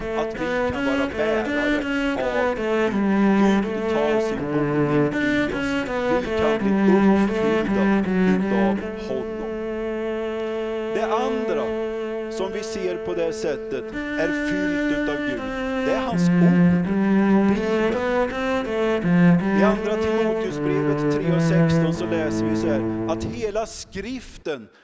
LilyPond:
\new Staff \with { instrumentName = "cello" } { \time 4/4 \tempo 4 = 82 a8 b8 cis'8 a8 d'8 cis'8 b8 a8 | g4 a4 d4 d'8 cis'8 | b8 a8 g4 a8 g8 fis8 g8 | a1~ |
a2. d'4~ | d'4 c'4 f4 g4 | a8 b8 c'8 a8 f8 g8 a4 | d4 e4 a,2 | }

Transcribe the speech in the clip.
att vi kan vara bärare av Gud. Gud tar sin boning i oss. Vi kan bli uppfyllda utav honom. Det andra som vi ser på det sättet är fyllt utav Gud, det är hans ord, Bibeln. I andra Timoteusbrevet 3 och 16 så läser vi så här att hela skriften